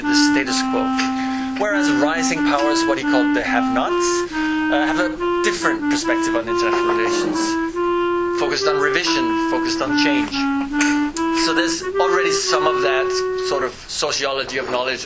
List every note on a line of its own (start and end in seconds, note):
0.01 0.43 D4
0.43 1.70 C4
1.70 2.13 D4
2.13 2.34 C4
2.34 2.55 D4
2.56 2.99 E4
2.99 3.42 D4
3.44 3.85 C4
3.85 4.28 F4
4.30 5.15 D#4
5.16 5.58 F4
5.58 5.78 E4
5.78 5.99 D4
6.00 6.43 E4
6.44 7.30 F4
7.30 7.72 E4
7.72 8.57 F4
8.57 9.00 G4
9.03 9.84 E4
9.84 10.27 D4
10.29 10.69 C#4
10.69 11.11 D4
11.13 11.78 E4
11.80 11.90 F#4
11.91 12.43 G4
12.43 13.71 F#4